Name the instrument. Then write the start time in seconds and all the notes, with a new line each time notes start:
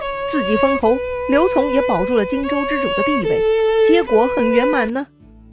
violin
0.00 C#5
0.81 B4
2.43 C#5
3.23 A4
4.06 B4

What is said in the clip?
自己封侯，刘琮也保住了荆州之主的地位，结果很圆满呢。